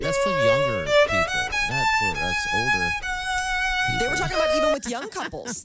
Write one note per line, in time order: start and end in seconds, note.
0.02 0.85 C#5
0.85 1.07 D5
1.08 1.27 E5
1.27 1.49 F#5
1.52 1.71 G#5
1.71 2.14 A5
2.14 3.01 G#5
3.02 4.31 F#5
4.33 4.74 D#5